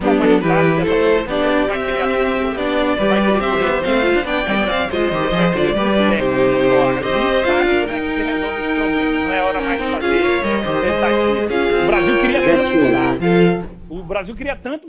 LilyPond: <<
  \new Staff \with { instrumentName = "violin" } { \time 4/4 \tempo 4 = 141 g'8 a'8 b'4 c''4 d''4 | e''2 d''2 | e''4 f''4 g''4 f''8 dis''8~ | dis''4 d''4. c''4.~ |
c''8 dis''4 f''4 g''4.~ | g''2.~ g''8 f''8~ | f''8 dis''2~ dis''8 f''4 | g''4 gis''8 g''4. f''4 | }
  \new Staff \with { instrumentName = "violin" } { \time 4/4 d'4 g'4 a'4 g'4~ | g'2. b'4 | c''2 d''4. c''8~ | c''4. b'4 g'4.~ |
g'8 c''4. ais'2~ | ais'2.~ ais'8 gis'8 | cis''4 c''2 gis'4 | cis''4 c''4. ais'8 a'4 | }
  \new Staff \with { instrumentName = "viola" } { \time 4/4 b4 e'2 d'4 | c'2 d'4 g'4~ | g'4 c'8 f'8 d'8 c'16 b16 c'8 f'8 | g'8 gis'8 f'8 g'8 d'8 dis'4.~ |
dis'8 g'4 f'4 dis'4.~ | dis'2~ dis'8 cis'8 dis'8 f'8~ | f'8 ais'8 g'8 gis'4. f'4~ | f'2 e'4 f'4 | }
  \new Staff \with { instrumentName = "cello" } { \time 4/4 g8 fis8 e4 a4 b4 | c'2 b4 g4 | c'8 b8 a8. d'16 b8 g8 c'8 gis8 | dis8 f8 d8 g4 c4.~ |
c8 c'4 d'4 dis'4.~ | dis'2~ dis'8 ais8 c'8 cis'8 | ais8 g8 dis8 gis4. cis'8 c'8 | ais4 c'4 c4 f4 | }
>>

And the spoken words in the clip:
traumatizado dessa pandemia, não vai querer aventura, não vai querer correr risco. A impressão que eu tenho é que ele vai querer ir no certo. Ó, ali sabe como é que se resolve esse problema. Não é hora mais de fazer tentativa. O Brasil queria Jeitinho. tanto mudar. O Brasil queria tanto